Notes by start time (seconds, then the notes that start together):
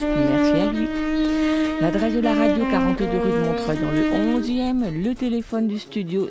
0.00 D4
0.73 D#4
2.22 D4
2.59 C4
3.00 A#3
3.73 D#4